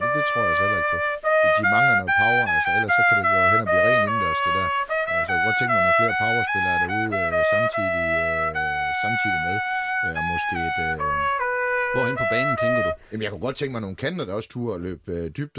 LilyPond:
\new Staff \with { instrumentName = "trumpet" } { \time 4/4 \tempo 4 = 148 d''2. dis''4 | f''4 g''4 gis''8 g''8 f''4 | e''4 dis''4 cis''2 | dis''8 e''8 fis''4 e''4 fis''4 |
gis''4 fis''8 e''8 dis''4 e''4~ | e''4 fis''2.~ | fis''4 gis''4 fis''4 cis''4 | b'2 e''4 dis''4 | }